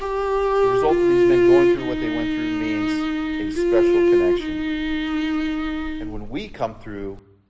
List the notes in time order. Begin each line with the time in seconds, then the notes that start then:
0.00 G4
0.88 F4
1.78 D#4
3.55 F4
4.39 D#4